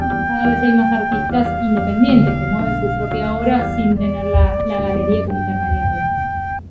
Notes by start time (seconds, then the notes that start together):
0.00 G5
1.31 F5
3.95 D5
5.27 G5